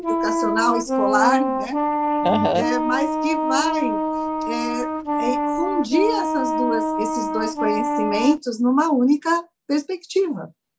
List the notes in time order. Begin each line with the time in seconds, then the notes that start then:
0.00 E4
0.84 C4
1.69 D4
2.55 D#4
5.02 D4
5.87 D#4
7.53 D4